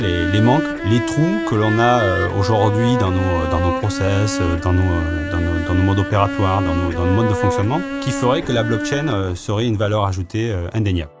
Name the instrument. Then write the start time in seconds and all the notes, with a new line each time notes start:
cello
0.00 D4
0.78 E4
1.54 F4
2.30 B3
3.07 C4
3.83 C#4
4.58 D4
6.15 C#4
6.92 B3
7.63 C#4
8.45 D4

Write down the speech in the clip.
les, les, manques, les trous que l'on a euh, aujourd'hui dans nos, dans nos process, euh, dans nos, dans nos, dans nos modes opératoires, dans nos, dans nos modes de fonctionnement, qui ferait que la blockchain serait une valeur ajoutée indéniable.